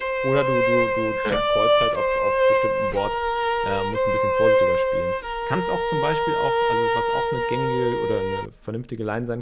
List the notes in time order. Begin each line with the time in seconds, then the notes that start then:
0.00 C5
1.31 D5
1.95 C5
2.96 A#4
3.93 C5
5.22 A#4